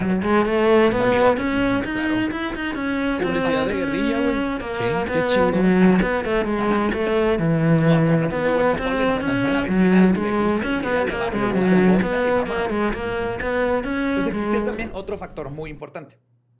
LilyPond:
\new Staff \with { instrumentName = "cello" } { \time 4/4 \tempo 4 = 130 fis8 gis8 a4 b4 cis'4 | dis'4 e'8 dis'8 cis'4 c'4 | cis'2 ais4 b4 | fis4 b8 a8 gis4 a4 |
e2 b4 c'4 | cis'4 fis4 gis4 cis'8 b8 | ais8 gis8 fis4 b4 ais8 gis8 | ais4 b4 cis'4 gis4 | }